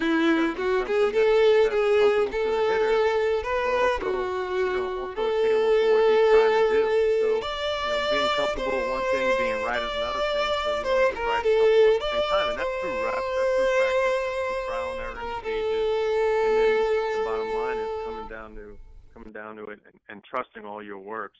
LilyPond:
\new Staff \with { instrumentName = "violin" } { \time 4/4 \tempo 4 = 105 e'4 fis'8 gis'8 a'4 gis'4 | a'2 b'4 fis'4~ | fis'4 a'2.~ | a'4 d''2 c''4~ |
c''4 d''2 c''8 ais'8 | a'4 d''4 c''2~ | c''2~ c''8 ais'8 a'4~ | a'1 | }